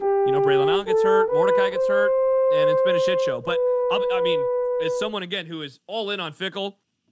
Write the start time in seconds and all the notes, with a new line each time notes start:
0.00 G4
0.86 A4
1.27 B4
1.71 C5
3.43 B4